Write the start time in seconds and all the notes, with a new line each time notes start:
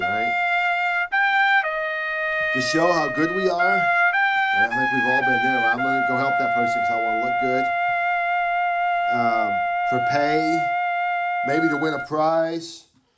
0.00 F5
1.11 G5
1.63 D#5
3.58 F5
4.12 G5
4.70 G#5
5.21 G5
5.77 F5